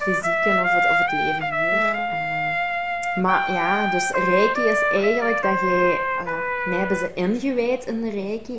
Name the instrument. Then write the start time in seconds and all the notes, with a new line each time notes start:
trumpet
0.00 D5
0.23 E5
0.64 F5
1.08 G5
1.40 F5
1.51 E5
1.93 F5
3.27 G5
4.13 C5
4.55 D5
5.02 E5
5.21 D5
5.42 C5
6.25 B4